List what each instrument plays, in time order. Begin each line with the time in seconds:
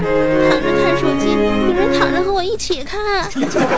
0.00 cello D#3, viola D#4, violin G#4 C5
0.31 violin F#4
0.60 cello C#3, viola G#3, violin F4 C#5
0.90 viola C#4
1.00 violin F#4 D#5
1.19 cello G#2, violin G#4
1.46 viola C4
1.60 violin F#4
1.73 cello C#3, viola C#4, violin F4 C#5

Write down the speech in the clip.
躺着看手机，有人躺着和我一起看；